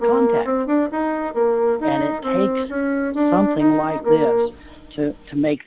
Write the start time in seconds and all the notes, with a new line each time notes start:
0.00 A#3
0.44 C4
0.66 D4
0.91 D#4
1.34 A#3
1.80 D#4
2.22 C4
2.69 C#4
3.13 D4
3.58 D#4
4.04 A#3